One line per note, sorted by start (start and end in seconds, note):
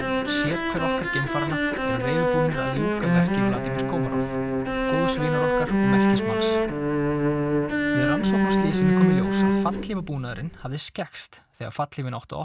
0.00 0.25 C4
0.25 0.50 D4
0.52 0.77 E4
0.77 1.02 C4
1.03 1.27 F4
1.27 1.50 E4
1.50 1.75 D4
1.76 2.00 C4
2.00 2.50 B3
2.54 2.76 C4
2.76 3.01 G#3
3.04 3.27 F3
3.27 3.52 G3
3.54 4.66 C3
4.66 5.16 C4
5.16 5.67 B3
5.69 6.18 G3
6.18 6.68 A3
6.69 7.69 D3
7.69 8.20 D4
8.20 8.71 G3
8.72 9.22 F#3
9.22 9.72 G3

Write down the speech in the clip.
Sér hver okkar geimfarana eru reyðubúnir að ljúka verki við Vladimir Komarov, góðsvinur okkar og merkismanns. Við rannsókn og slísinu kom í ljós að fallífabúnaðurinn hafði skekst þegar fallífin áttu að